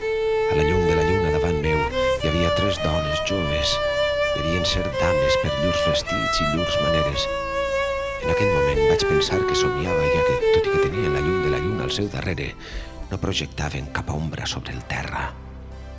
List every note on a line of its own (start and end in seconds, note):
0.00 1.62 A4
1.62 1.89 A#4
1.91 2.18 C5
2.19 2.74 D5
2.76 3.28 D#5
3.28 4.92 D5
4.92 5.45 C5
5.45 5.99 D5
6.06 6.57 E5
6.57 7.11 D5
7.12 8.21 C#5
8.21 8.74 B4
8.74 8.99 A4
8.99 9.26 G4
9.30 9.84 F#4
9.85 10.40 B4
10.40 10.64 A4
10.64 10.91 G4
10.92 12.01 F#4